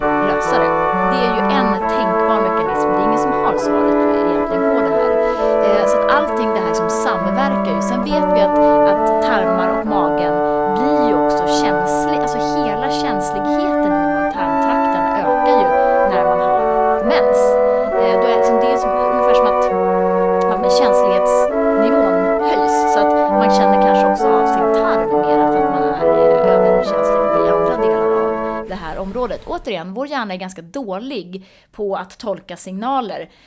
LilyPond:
<<
  \new Staff \with { instrumentName = "flute" } { \time 4/4 \tempo 4 = 67 d''2 cis''4 b'4~ | b'4 e''4 d''4 cis''4~ | cis''4 d''4 e''4 fis''4~ | fis''2.~ fis''8 g''8 |
a''4 g''4 fis''4 e''4~ | e''4 d''4 cis''4 d''4 | e''4 fis''4 g''4 fis''8 e''8 | fis''4 e''4 d''4 cis''4 | }
  \new Staff \with { instrumentName = "horn" } { \time 4/4 a'1 | gis'4 a'4 b'4 a'4~ | a'1~ | a'1~ |
a'4 b'8 cis''8 d''2 | cis''4 b'4 ais'4 b'4 | a'2 b'4 a'4~ | a'4 gis'8 a'8 b'8 gis'8 a'4 | }
  \new Staff \with { instrumentName = "trombone" } { \time 4/4 fis'2 e'4 fis'4 | e'1~ | e'4 d'4. cis'8 d'4~ | d'1 |
e'4 d'8 e'8 fis'4 b4 | fis'1 | e'4 d'2 cis'4 | d'8 cis'8 b4 e'2 | }
  \new Staff \with { instrumentName = "bassoon" } { \time 4/4 d8 e8 fis8 g8 a4 d4 | d'4 cis'8 b8 a8 gis8 a4 | g4 fis8 d8 a4 d4~ | d2. d'4 |
cis'4 b4. a8 gis4 | ais4 b4 fis4 b4 | cis'4 d'4 g4 a4 | d4 e8 fis8 gis8 e8 a4 | }
>>